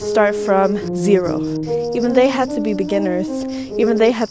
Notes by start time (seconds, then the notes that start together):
0.00 G#3
0.81 F3
1.24 D#3
1.66 A#3
2.07 C4
2.47 D4
2.87 D#4
3.27 C4
3.69 G#3